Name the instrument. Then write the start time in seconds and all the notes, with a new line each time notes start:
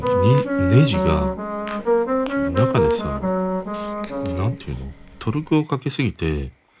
bassoon
0.00 B3
0.43 C#4
0.92 F#3
1.36 G#3
1.85 A#3
2.05 C4
2.27 C#4
2.54 C4
2.75 A#3
2.97 G#3
3.20 F#3
3.64 G#3
4.08 C#3